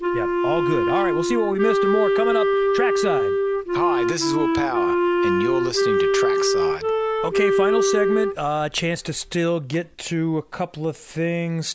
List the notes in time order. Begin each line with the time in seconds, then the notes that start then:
0.00 F4
1.55 G4
3.65 F4
4.17 E4
4.71 F4
5.73 G4
6.79 A4
7.31 G4